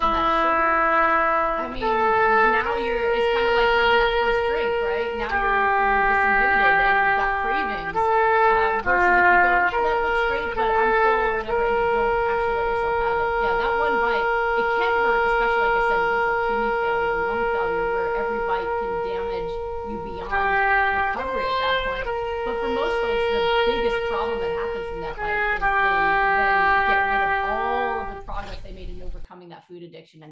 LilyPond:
\new Staff \with { instrumentName = "oboe" } { \time 4/4 \tempo 4 = 68 e'2 a'4 ais'4~ | ais'2 g'2~ | g'4 a'4 f'4 ais'4 | a'4 ais'2.~ |
ais'1~ | ais'2. g'4 | c''4 ais'2.~ | ais'8 gis'8 g'2. | }